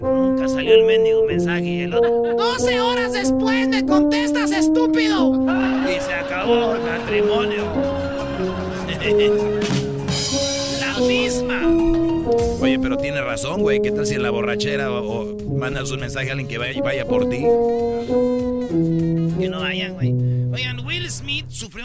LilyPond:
\new Staff \with { instrumentName = "tuba" } { \time 4/4 \tempo 4 = 93 c'4 a4 f4 ais4 | b4 c'4 d'4 dis'4 | c'4 cis'4 ais4 gis4 | cis'4 fis4 gis4 cis4 |
cis'4 b4 e'4 ais8 c'8 | cis'4 gis2. | cis2 cis'8 b8 ais4 | b4 e4 fis4 b,4 | }